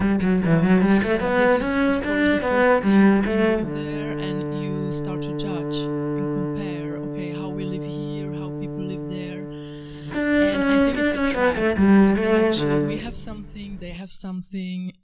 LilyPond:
\new Staff \with { instrumentName = "cello" } { \time 4/4 \tempo 4 = 148 g8 fis8 e8 fis8 g8 a8 b4 | cis'4 d'4 b4 g4 | a4 d2.~ | d1~ |
d1~ | d1~ | d4 d'4 cis'4 d'8 cis'8 | b8 a8 g4 a4 d4 | }